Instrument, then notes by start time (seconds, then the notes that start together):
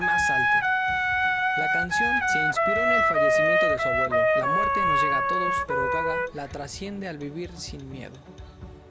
trumpet
0.00 G#5
0.61 F#5
1.89 G#5
2.20 F#5
2.55 E5
3.14 D#5
3.78 E5
4.11 D#5
4.42 C#5
5.68 B4